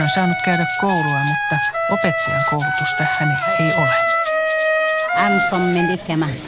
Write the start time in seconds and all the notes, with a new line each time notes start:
0.00 F#5
0.88 G#5
1.73 E5
2.60 F#5
3.41 E5
4.25 D#5
5.08 F5
5.53 F#5
5.77 G#5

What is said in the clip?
on saanut käydä koulua, mutta opettajan koulutusta hänellä ei ole. I'm from Mendekema,